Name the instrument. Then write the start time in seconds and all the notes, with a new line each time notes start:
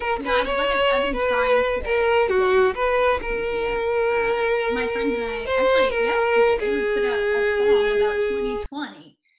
violin
0.00 A#4
0.24 B4
0.45 C#5
1.13 B4
1.84 A#4
2.29 F#4
2.74 B4
3.21 A#4
5.45 C5
5.90 A#4
6.59 G#4